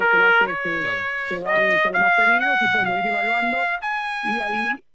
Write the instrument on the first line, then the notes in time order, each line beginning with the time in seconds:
trumpet
0.00 A#4
0.46 C#5
1.45 D#5
1.93 F5
2.39 F#5
2.85 F5
3.81 G#5